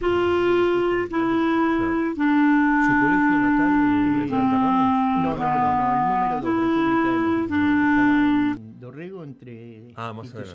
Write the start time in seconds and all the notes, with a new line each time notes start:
0.01 F4
1.10 E4
2.16 D4
4.28 C4
5.37 B3
6.42 E4
7.48 D4